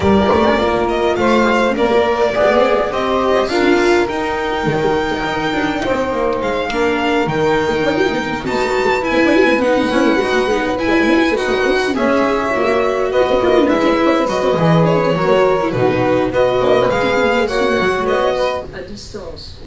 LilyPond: <<
  \new Staff \with { instrumentName = "violin" } { \time 4/4 \tempo 4 = 103 d''4. dis''8 f''4 d''4~ | d''4 dis''4 f''4 g''4~ | g''2. f''4~ | f''8 g''2 a''4 gis''8~ |
gis''8 fis''2 gis''4 fis''8~ | fis''8 e''2 dis''4 e''8~ | e''8 dis''4 cis''4. b'4 | dis''4 f''4 fis''4 dis''4 | }
  \new Staff \with { instrumentName = "saxophone" } { \time 4/4 ais'2 c''4 ais'4 | d''4 c''4 ais'2~ | ais'2 c''4. ais'8~ | ais'2~ ais'8 b'4.~ |
b'1~ | b'8 cis''2 b'4.~ | b'2 ais'4 fis'4 | b'2 cis''4. b'8 | }
  \new Staff \with { instrumentName = "viola" } { \time 4/4 g'4 f'2 ais'4 | gis'4 g'4 f'4 dis'4~ | dis'2.~ dis'8 d'8~ | d'8 dis'2 fis'4 e'8~ |
e'8 dis'8 e'8 fis'8 dis'8 e'4 fis'8~ | fis'8 gis'4 fis'2 e'8~ | e'8 fis'8 gis'4 fis'8. e'16 dis'4 | fis'4 gis'4 fis'2 | }
  \new Staff \with { instrumentName = "double bass" } { \time 4/4 g8 a8 ais4 a4 ais4 | b4 c'4 d'4 dis'4 | dis4 dis'8 d'8 c'8 ais8 gis8 ais8~ | ais8 dis2 dis'4 e'8~ |
e'8 b8 cis'8 dis'8 b8 e'4 dis'8~ | dis'8 cis'4 ais4 b8 ais8 gis8~ | gis8 fis8 e4 fis4 b,4 | b8 ais8 gis4 ais8 fis8 b4 | }
>>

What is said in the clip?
l'Allemagne, Strasbourg, Genève, la Suisse, et puis un peu plus tard l'Angleterre, des foyers, de des foyers de diffusion des idées réformées se sont aussi multipliés et des communautés protestantes ont été fondées, en particulier sous l'influence à distance